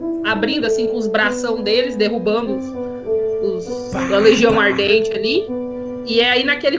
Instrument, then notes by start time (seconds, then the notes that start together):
tuba
0.00 E4
0.31 D#4
0.62 A3
1.21 B3
2.45 C4
2.73 B3
3.04 A3
3.66 B3
3.93 C4
4.87 A3
5.47 B3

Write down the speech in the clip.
abrindo assim com os bração deles, derrubando os, os pá, a Legião. Ardente ali. E é aí naquele